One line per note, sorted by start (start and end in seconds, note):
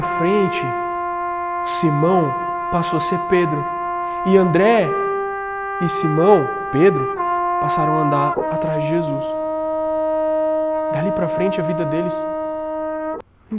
0.00 4.80 F4
4.81 7.17 G4
7.17 8.37 F4
8.38 13.18 D#4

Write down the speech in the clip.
frente, Simão passou a ser Pedro. E André e Simão, Pedro, passaram a andar atrás de Jesus. Dali para frente, a vida deles não